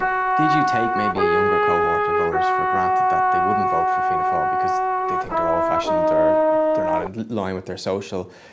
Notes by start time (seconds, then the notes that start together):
0.00 F#4
1.18 G#4
2.32 F#4
5.30 E4
5.85 D#4